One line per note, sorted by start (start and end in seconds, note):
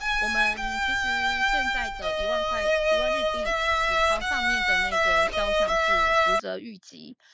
0.00 0.55 G#5
0.57 2.02 G5
2.02 3.45 D#5
3.45 4.18 E5
4.20 4.91 F#5
4.91 5.27 E5
5.32 5.67 D#5
5.67 6.40 E5